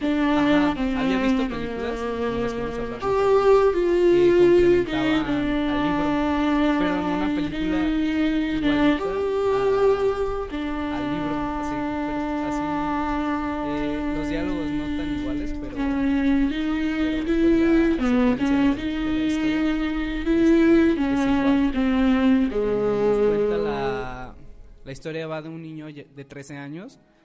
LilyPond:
\new Staff \with { instrumentName = "viola" } { \time 4/4 \tempo 4 = 80 d'4 c'4 ais2 | g'4 f'4. dis'8 d'4~ | d'2 dis'4. d'8 | g'2 d'2~ |
d'1~ | d'4 cis'4 dis'4 e'4 | b8 cis'8 dis'2 e'4 | cis'4 c'4 gis2 | }